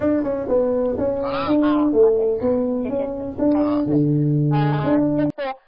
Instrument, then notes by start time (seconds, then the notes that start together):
tuba
0.00 D4
0.23 C#4
0.48 B3
0.98 C#4
1.46 D4
1.92 A3
2.41 B3
2.89 C#4
3.38 D4
3.86 D3
4.83 D4